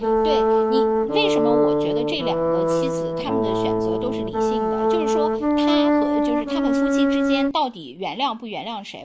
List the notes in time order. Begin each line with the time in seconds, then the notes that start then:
0.00 A3
1.06 D3
2.18 E3
3.23 A2
4.32 A3
5.39 D4
6.44 C#4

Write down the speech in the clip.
对你为什么？我觉得这两个妻子他们的选择都是理性的，就是说他和就是他们夫妻之间到底原谅不原谅谁？